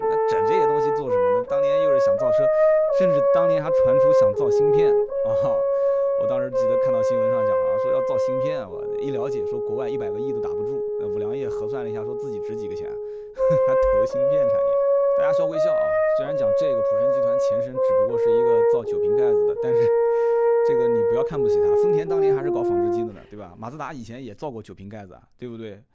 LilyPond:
\new Staff \with { instrumentName = "horn" } { \time 4/4 \tempo 4 = 83 a'4. b'8 cis''4 dis''4 | cis''4 c''4 gis'4 cis''4~ | cis''4 c''2. | gis'1~ |
gis'2~ gis'8 c''4 cis''8~ | cis''4. dis''4 cis''4.~ | cis''8 c''8 ais'4 gis'4 ais'4~ | ais'4. gis'4 g'8 f'4 | }